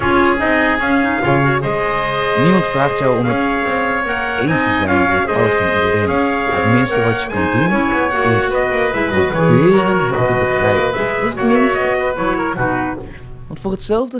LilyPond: <<
  \new Staff \with { instrumentName = "trumpet" } { \time 4/4 \tempo 4 = 148 cis''4 dis''4 f''2 | dis''1 | f''2 fis''4 gis''4 | f''4 dis''2 f''4~ |
f''4 fis''4 gis''2 | fis''4 dis''4 e''8 dis''8 cis''4~ | cis''4 dis''2 e''4 | fis''8 e''8 dis''4 cis''4 b'4 | }
  \new Staff \with { instrumentName = "oboe" } { \time 4/4 gis'2. cis''4 | c''1 | cis''2. dis''4 | cis''4 c''2 cis''4~ |
cis''2 c''4 cis''4~ | cis''4 b'2. | ais'4 b'2. | cis''4. b'4 ais'8 fis'4 | }
  \new Staff \with { instrumentName = "clarinet" } { \time 4/4 f'4 dis'4 cis'8 dis'8 f'8 fis'8 | gis'1~ | gis'2 ais'4 dis'4 | f'8 fis'8 gis'2.~ |
gis'4 ais'4 dis'4 e'4 | fis'2 e'8 fis'8 gis'4 | fis'2. gis'4 | fis'2 e'4 dis'4 | }
  \new Staff \with { instrumentName = "double bass" } { \time 4/4 cis'4 c'4 cis'4 cis4 | gis1 | cis'4 c'4 ais4 c'4 | cis'4 gis2 cis'4 |
c'4 ais4 gis4 cis'8 b8 | ais4 b8 ais8 gis8 fis8 e4 | fis4 b,4 b8 ais8 gis4 | ais4 b4 fis4 b,4 | }
>>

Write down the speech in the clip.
voor jezelf. Niemand vraagt jou om het uh, eens te zijn met alles en iedereen. Maar het minste wat je kan doen is proberen het te begrijpen. Dat is het minste. Want voor hetzelfde